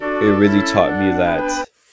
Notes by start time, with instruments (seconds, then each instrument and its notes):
0.00 bassoon D4, clarinet F#4, oboe A4, flute D5
0.41 bassoon C#4, clarinet E4, flute E5
0.81 bassoon D4, clarinet D4, flute F#5
1.23 bassoon B3, oboe B4, flute G5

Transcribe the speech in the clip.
it really taught me that